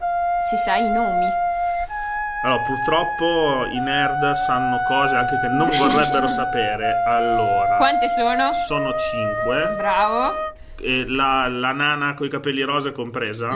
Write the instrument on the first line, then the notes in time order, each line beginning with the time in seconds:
flute
0.00 F5
1.88 G#5
3.73 F#5
6.80 F5
8.67 D#5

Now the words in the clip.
se sai i nomi. Allora, purtroppo i nerd sanno cose anche che non vorrebbero sapere. Allora, Quante sono? sono cinque. Bravo. La, la nana con i capelli rosa è compresa?